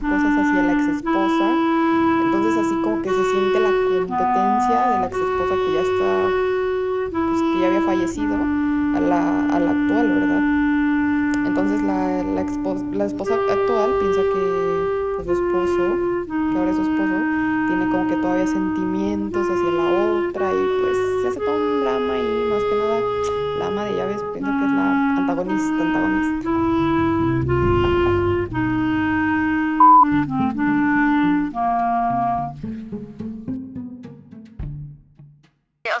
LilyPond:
\new Staff \with { instrumentName = "clarinet" } { \time 4/4 \tempo 4 = 59 d'4 e'2 fis'4 | b4 fis'2 e'4 | d'1~ | d'4 g'2 f'4 |
dis'2. f'4 | fis'4 gis'2. | cis'4 dis'4 e'4 f'4 | dis'4. d'16 c'16 d'4 ais4 | }